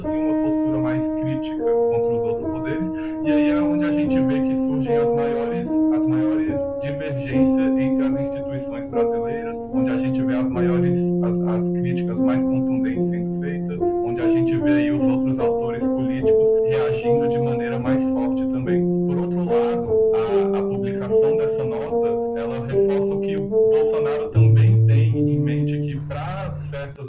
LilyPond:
\new Staff \with { instrumentName = "tuba" } { \time 4/4 \tempo 4 = 74 dis'2 ais4 dis'4 | d'4 c'4 ais4 dis'4 | cis'4 c'4 cis'4 ais4 | c'4 f2 c'4 |
f4 f'8 e'8 d'8 c'8 ais8 c'8 | a4 ais4 c'4 f4 | ais8 a8 g4 a4 ais4 | g4 a4 a,4 d4 | }